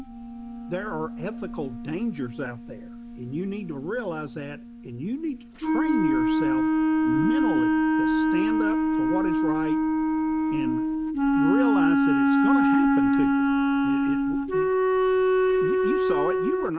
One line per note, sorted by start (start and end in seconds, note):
0.00 5.56 A#3
5.61 11.14 D#4
11.14 14.47 C#4
14.47 16.70 F#4